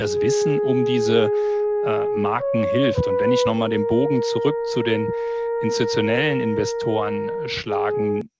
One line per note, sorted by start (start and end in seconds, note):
0.00 2.35 G#4
2.37 2.94 C#5
2.94 3.53 B4
3.55 7.66 A#4
7.66 8.21 G#4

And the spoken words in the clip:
das Wissen um diese äh, Marken hilft. Und wenn ich nochmal den Bogen zurück zu den institutionellen Investoren schlagen